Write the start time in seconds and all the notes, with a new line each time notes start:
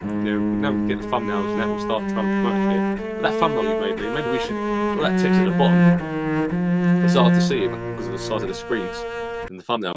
0.02 G#2
1.00 G#3
1.97 G3
2.97 A3
4.00 A#3
4.48 G#3
5.03 F#3
5.49 F3
5.99 D#3
6.51 F3
7.50 A#2
8.48 A#3